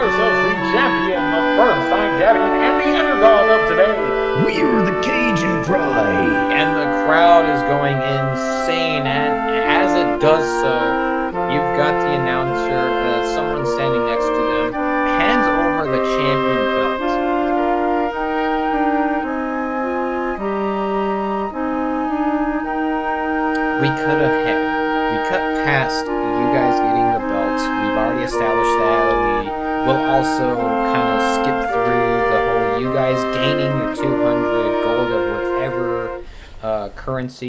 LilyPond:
<<
  \new Staff \with { instrumentName = "flute" } { \time 4/4 \tempo 4 = 53 a''4 g''4 fis''4 e''4 | d''4 g''4 f''4 e''4 | f''4 g''4 f''2 | d''4 g''4 dis''4 f''4 |
g''4 gis''4 ais''4 gis''4 | g''2. gis''8 g''8 | gis''4 ais''8 gis''8 g''4 f''4~ | f''4 dis''4 d''4 c''4 | }
  \new Staff \with { instrumentName = "oboe" } { \time 4/4 d''8 cis''8 b'4 a'8 d''4 b'8 | a'4 g'2. | a'4 ais'4 a'4 c''4 | ais'8 c''8 d''4 c''4. ais'8~ |
ais'4 dis''2. | ais'1 | c''4 d''4 ais'4 c''4 | d''4 c''4 ais'2 | }
  \new Staff \with { instrumentName = "clarinet" } { \time 4/4 fis'8 e'8 d'8 e'8 fis'8. g'16 a'8 g'8 | fis'8 e'8 d'2 c'4~ | c'8 f'4 e'8 f'2~ | f'8 dis'8 d'4 g'4 f'4 |
dis'4. f'8 g'4 dis'4~ | dis'2. f'4 | dis'4 f'4 dis'4 c'4 | g'4. f'16 dis'16 f'2 | }
  \new Staff \with { instrumentName = "bassoon" } { \time 4/4 fis4 b4 d'4 a4~ | a4 b2 c'4 | a8 d'8 ais8 c'8 f4 a4 | ais4 b4 c'4 d'4 |
dis'8 d'8 c'4 g4 c'8 d'8 | dis'4 dis4 dis'4 d'4 | c'4 ais4 dis'4 a4 | ais4 c'4 d'8 dis'8 f'4 | }
>>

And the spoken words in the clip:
ourselves the champion, the first time champion, and the underdog of today. We're the Cajun Fry. And the crowd is going insane, and as it does so, you've got the announcer, uh, someone standing next to them, hands over the champion belt. We cut ahead. We cut past you guys getting the belt. We've already established that. We will also kind of skip through the whole you guys gaining your 200 gold of whatever uh, currency